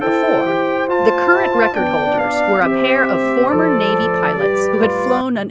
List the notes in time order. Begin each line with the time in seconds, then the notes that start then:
0.00 E4 A4 C5 G5
0.45 G4
0.88 F4 A5
1.31 E4
1.52 F4
1.72 B3 D4 D5 G5
2.18 F5
2.61 C4 G4 C5 E5
3.49 F3 A4 D5
4.35 G3 G4 B4
4.80 F4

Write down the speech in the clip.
before. The current record holders were a pair of former Navy pilots who had flown an